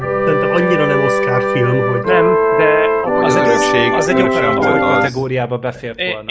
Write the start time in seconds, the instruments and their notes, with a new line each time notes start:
0.00 tuba G3, trombone G4, horn B4, trumpet D5
2.04 tuba A3, trombone E4, horn A4, trumpet C5
3.04 tuba B3, trombone D4, horn G4, trumpet D5
4.08 tuba C4, trombone C4, trumpet E5
4.60 trombone D4, trumpet F5